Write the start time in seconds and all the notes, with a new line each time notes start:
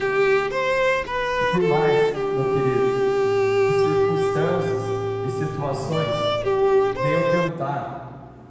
0.00 G4
0.50 C5
1.06 B4
1.60 A4
2.14 G4
5.92 D5
6.44 G4
6.95 C5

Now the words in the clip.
E por mais, meu querido, que circunstâncias e situações venham tentar